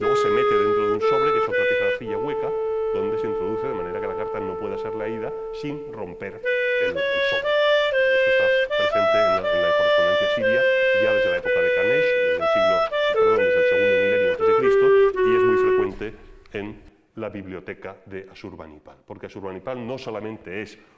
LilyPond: \new Staff \with { instrumentName = "clarinet" } { \time 4/4 \tempo 4 = 121 gis'2 a'4 b'4 | a'1~ | a'1~ | a'4 b'4 cis''4 d''4 |
c''4. d''8 e''4 d''4~ | d''4 c''2 b'4~ | b'4 e''4 d''8 a'8 b'4~ | b'4 a'8 g'4 fis'4. | }